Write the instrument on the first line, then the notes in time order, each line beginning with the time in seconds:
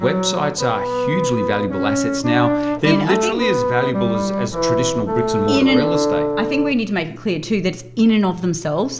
bassoon
0.00 F#3
0.57 B3
1.68 C#4
2.22 D4
2.83 G3
3.06 A3
3.37 B3
3.92 G3
4.51 E3
5.05 A3
5.63 D3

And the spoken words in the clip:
Websites are hugely valuable assets now. They're You know, I literally as valuable as, as traditional bricks and mortar an- real estate. I think we need to make it clear too that it's in and of themselves.